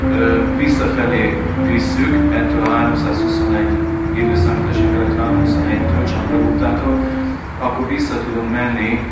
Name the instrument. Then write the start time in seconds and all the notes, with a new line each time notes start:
tuba
0.00 C4
1.03 B3
1.55 C4
2.10 D4
3.14 E4
4.19 F4
4.74 E4
5.24 D4
5.76 C#4
6.27 D4
6.83 C4